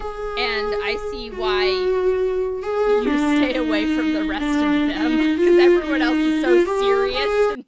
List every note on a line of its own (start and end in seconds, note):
0.00 1.31 G#4
1.31 2.63 F#4
2.63 3.06 G#4
3.06 3.49 D4
3.49 4.37 D#4
4.39 4.93 D4
4.94 5.37 D#4
5.37 5.81 F4
5.82 6.45 D#4
6.45 6.65 F4
6.65 7.09 G4
7.14 7.55 G#4